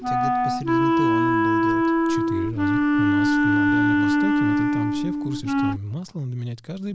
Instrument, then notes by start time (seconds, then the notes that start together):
clarinet
0.00 B3
0.63 E4
2.54 D4
5.43 C#4